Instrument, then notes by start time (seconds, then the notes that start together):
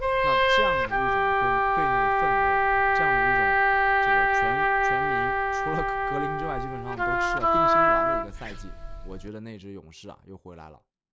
oboe
0.00 C5
0.89 G4
6.96 F4
7.40 E4